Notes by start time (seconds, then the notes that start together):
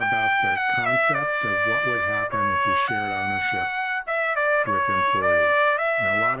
0.00 G5
0.56 F#5
0.85 E5
1.14 D5
2.30 C#5
2.87 F#5
4.06 E5
4.35 D5
4.66 C#5
5.21 D5
5.77 E5